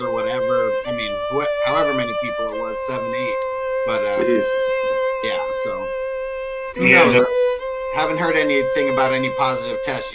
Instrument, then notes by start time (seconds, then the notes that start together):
violin
0.00 C5
0.84 D5
2.51 C5
6.75 B4
7.59 C5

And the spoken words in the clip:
or whatever. I mean, wh- however many people it was, seven, eight. But uh, yeah, so who yeah, knows? Haven't heard anything about any positive tests